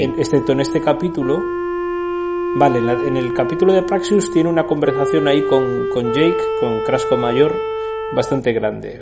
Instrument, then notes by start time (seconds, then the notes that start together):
clarinet
0.00 E4
1.18 F4
4.82 G4
6.00 A4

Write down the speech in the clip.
en- excepto en este capítulo. Vale, en, la- en el capítulo de Praxius tiene una conversación ahí con, con Jake, con Crasco Mayor, bastante grande.